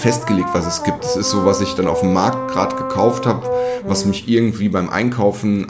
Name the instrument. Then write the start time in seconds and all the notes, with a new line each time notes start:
trombone
0.00 D4
0.19 E4
0.39 F4
0.61 E4
0.78 D4
1.00 B3
1.19 C4
1.79 B3
2.22 C4
3.40 B3
3.80 G3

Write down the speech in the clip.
festgelegt, was es gibt. Es ist so, was ich dann auf dem Markt gerade gekauft habe, was mich irgendwie beim Einkaufen